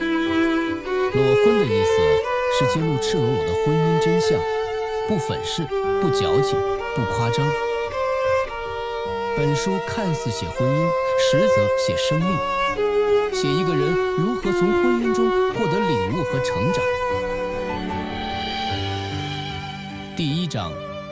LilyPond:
\new Staff \with { instrumentName = "violin" } { \time 4/4 \tempo 4 = 108 e'4. fis'8 gis'4 a'4 | b'4 a'2.~ | a'2~ a'16 g'4.~ g'16~ | g'16 ais'2 c''4 ais'8.~ |
ais'2. c''4~ | c''2 cis''4 gis'4 | fis'2 f'4 fis'4 | ais'4 b'2. | }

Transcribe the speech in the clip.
裸婚的意思是揭露赤裸裸的婚姻真相，不粉饰，不矫情，不夸张。本书看似写婚姻，实则写生命，写一个人如何从婚姻中获得领悟和成长。第一章，